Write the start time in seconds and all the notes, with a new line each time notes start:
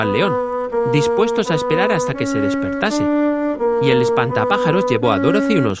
0.00 B3
0.71 A#3
1.44 B3
2.12 C#4
2.88 D4
3.58 A#3
4.28 B3
5.00 C#4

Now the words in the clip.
al león, dispuestos a esperar hasta que se despertase, y el espantapájaros llevó a Dorothy unos